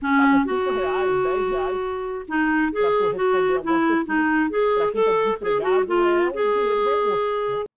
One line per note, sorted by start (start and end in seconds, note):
0.02 0.45 C#4
0.45 2.25 F#4
2.28 2.72 D#4
2.72 3.15 G#4
3.15 3.60 F#4
3.63 4.05 E4
4.05 4.49 D#4
4.49 4.93 G#4
4.93 5.38 A4
5.41 5.61 G#4
5.61 5.84 F#4
5.86 6.32 F4
6.33 7.66 G#4